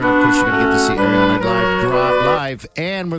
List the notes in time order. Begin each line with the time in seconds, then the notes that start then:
0.00 B3 D4 F#4 B4
0.45 A3 C#4 F#4
0.94 G3 D4 B4
1.39 F#3 F#4 A#4 C#5
1.89 B3 B4 D5